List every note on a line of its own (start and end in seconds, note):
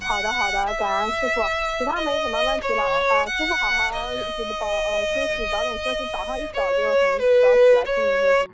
0.00 0.66 F#5
0.66 1.95 E5
1.95 2.60 D#5
2.61 3.26 C#5
3.26 3.91 F#5
3.92 6.52 D#5
6.54 7.19 C#5
7.19 7.84 B4
7.85 8.46 C#5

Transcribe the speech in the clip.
好的，好的，感恩师傅，其他没什么问题了好。呃，师傅好好保呃休息，早点休息，早上一早就很早起来听您说什么。